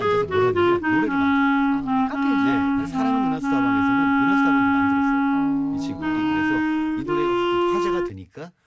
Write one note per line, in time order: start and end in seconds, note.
0.00 0.26 G#4
0.28 0.53 F#4
0.53 0.79 F4
0.80 1.06 D#4
1.06 1.83 C#4
1.83 2.09 C4
2.10 2.88 C#4
2.90 3.38 C4
3.38 5.99 C#4
5.99 7.03 D#4
7.05 8.10 F4